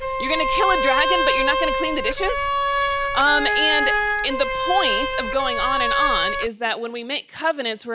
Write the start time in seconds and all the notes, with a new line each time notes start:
0.00 C5
2.16 C#5
3.25 G#4
4.28 C5
5.38 C#5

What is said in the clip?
You're going to kill a dragon, but you're not going to clean the dishes? Um, and in the point of going on and on is that when we make covenants, we're